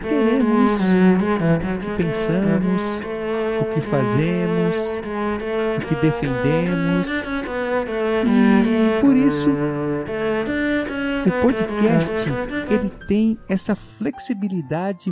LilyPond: \new Staff \with { instrumentName = "cello" } { \time 4/4 \tempo 4 = 149 a4 gis4 fis4 gis8 e8 | fis8 gis8 a4 e8 gis4 a8~ | a4. gis4 a4.~ | a8 gis4 a4 ais4 b8~ |
b8 cis'4 d'8 cis'8 b4 a8~ | a8 g4 a4 d4.~ | d4 a4 d'4 cis'4 | b8 a8 gis8 e8 a8 b8 d'8 b8 | }